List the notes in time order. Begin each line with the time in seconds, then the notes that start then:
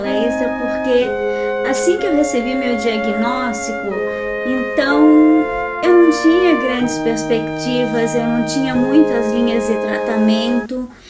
0.00 C4 D#4 D#5 G#5
1.00 G#3 G#4 C5 F#5
1.95 C#4 C#5 F5
3.90 G#3 C5 D#5
4.84 A3 F4 F5
5.82 A#3 A#4 D5
6.78 D#3 D#4 G5
8.71 G#3 C5 G#5